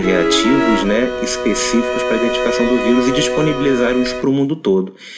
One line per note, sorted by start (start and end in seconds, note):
0.00 0.89 C#4
0.00 0.85 E4
0.00 0.43 G#4
0.00 0.84 E5
0.43 0.85 A#4
0.84 4.24 B3
0.84 4.24 F#4
0.84 4.24 B4
0.84 4.22 D#5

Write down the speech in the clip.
reativos né, específicos para a identificação do vírus e disponibilizaram isso para o mundo todo.